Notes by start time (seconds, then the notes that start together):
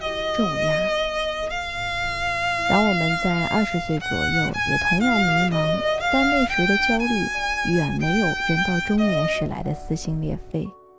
0.00 D#5
1.50 F5
4.00 F#5
4.53 G#5
5.00 F5
5.51 D#5
6.00 F5
6.49 G5
6.99 G#5
8.00 G5
8.97 D#5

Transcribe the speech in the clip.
重压。当我们在二十岁左右，也同样迷茫，但那时的焦虑远没有人到中年时来的撕心裂肺、